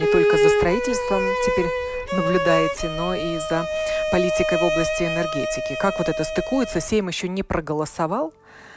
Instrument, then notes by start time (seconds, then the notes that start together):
violin
0.00 G#4
0.67 B4
2.07 C#5
2.77 D#5